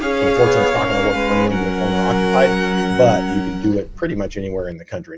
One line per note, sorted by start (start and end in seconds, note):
0.00 0.37 C#4
0.00 0.74 G#4
0.00 1.12 C#5
0.00 1.49 F5
0.37 0.74 B3
0.75 1.14 A#3
0.75 3.71 C#4
1.13 1.49 G#3
1.13 1.50 B4
1.49 3.72 F#3
1.49 3.72 A#4
1.49 3.73 F#5